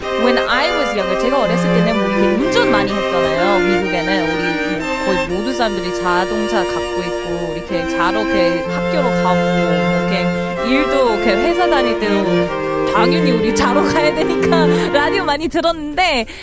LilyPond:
<<
  \new Staff \with { instrumentName = "violin" } { \time 4/4 \tempo 4 = 125 dis''4 f''4 dis''8 d''4.~ | d''4 c''4 dis''4 f''4 | g''2 a''4 ais''4~ | ais''1 |
g''2 f''2~ | f''2 e''4 f''4 | d''4 dis''8 d''8 c''2 | ais'2 a'4 ais'4 | }
  \new Staff \with { instrumentName = "violin" } { \time 4/4 c''4 d''4 c''2 | b'4 g'4 c''4. ais'8~ | ais'2 c''4 d''4~ | d''1 |
c''1~ | c''1 | ais'2. a'4~ | a'8 g'8 f'8 g'4 f'4. | }
  \new Staff \with { instrumentName = "viola" } { \time 4/4 g'4 gis'4 g'4 gis'4 | g'8 f'8 dis'4 g'4 f'4 | dis'2. f'4~ | f'1 |
e'2 a'2~ | a'2 g'4 f'4~ | f'4 dis'8 f'8 g'4 f'8 dis'8 | d'4. c'4 d'16 dis'16 d'4 | }
  \new Staff \with { instrumentName = "cello" } { \time 4/4 c'4 b4 c'4 f4 | g4 c4 c'4 d'4 | dis'4 d'4 c'4 ais4~ | ais1 |
c'2 f2~ | f2 c'4 a4 | ais8 a8 g8 f8 dis4 f4 | g4 d8 dis8 f4 ais,4 | }
>>